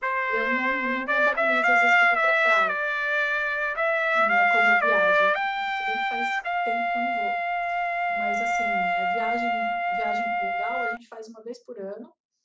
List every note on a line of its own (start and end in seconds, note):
0.01 1.07 C5
1.07 1.34 D5
1.36 1.63 E5
1.63 2.15 F5
2.15 2.68 E5
2.68 3.75 D5
3.75 4.29 E5
4.29 4.81 F5
4.81 5.34 D5
5.34 6.42 G5
6.44 10.97 F5